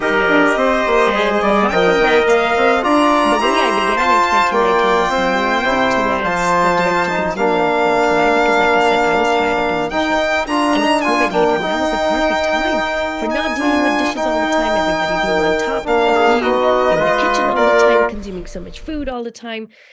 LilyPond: <<
  \new Staff \with { instrumentName = "violin" } { \time 4/4 \tempo 4 = 106 dis''2. g''4 | f''4 ais''2 a''4 | g''2. a''4~ | a''4 f''2.~ |
f''4. g''4 ais''4 gis''8 | g''2.~ g''8 gis''8~ | gis''4 g''2. | f''4 dis''2 d''4 | }
  \new Staff \with { instrumentName = "trumpet" } { \time 4/4 ais'4 c''4. d''8 dis''4~ | dis''4 d''4 c''2 | d''4 c''2.~ | c''4 ais'2.~ |
ais'1~ | ais'1~ | ais'1~ | ais'8 gis'8 fis'4 b'4 ais'4 | }
  \new Staff \with { instrumentName = "trombone" } { \time 4/4 g'2 gis'4 ais'4~ | ais'4 f'4 g'4 f'4~ | f'2 e'4 f'4~ | f'8 dis'8 d'2.~ |
d'4. dis'4 f'8 dis'8 f'8 | d'8 dis'2.~ dis'8 | f'4 dis'2. | d'4 dis'4 f'2 | }
  \new Staff \with { instrumentName = "bassoon" } { \time 4/4 dis'8 d'8 c'8 ais8 gis8 g8 f8 dis8 | ais8 c'8 d'4 e'4 f'4 | ais4 c'4 c4 f4~ | f4 ais2.~ |
ais4. dis'4 d'4. | ais8 dis'2.~ dis'8 | d'4 dis'2 dis4 | ais4 b4 gis4 ais4 | }
>>